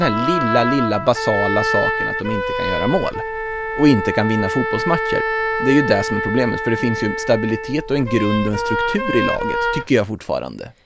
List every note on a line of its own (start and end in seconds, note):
0.00 1.11 E4
1.14 2.23 A4
2.23 3.13 B4
3.13 8.05 A4
8.05 8.50 C5
8.52 8.97 A#4
8.97 9.38 C5
9.38 9.83 A#4